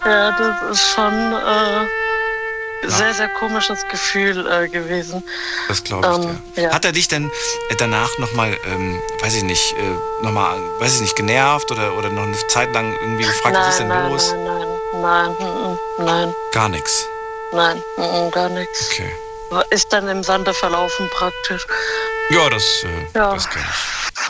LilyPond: \new Staff \with { instrumentName = "oboe" } { \time 4/4 \tempo 4 = 83 f'4 g'4 a'2 | g'2 f'2~ | f'2 ais'2 | a'1~ |
a'1~ | a'1~ | a'1 | b'2 a'2 | }